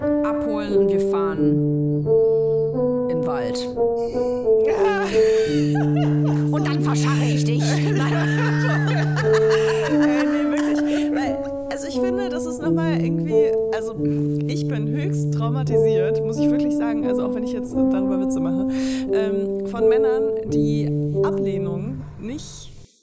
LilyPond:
\new Staff \with { instrumentName = "tuba" } { \time 4/4 \tempo 4 = 88 d'4 g4 d4 a4 | b4. ais8 b8 a8 g8 a8 | d1~ | d4. a4 d'4.~ |
d'8 cis'4 b4 e4 a8~ | a8 d2~ d8 a4 | d'4 b4 c'2 | g4 a4 d4 g4 | }